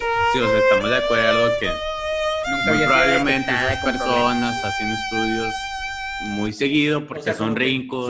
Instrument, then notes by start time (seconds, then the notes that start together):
violin
0.00 A#4
0.40 C5
0.80 D5
1.64 D#5
2.44 F5
3.24 G5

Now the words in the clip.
Sí, o sea, estamos de acuerdo que Nunca muy había probablemente sido esas personas hacen estudios muy seguido porque O sea, son rincos.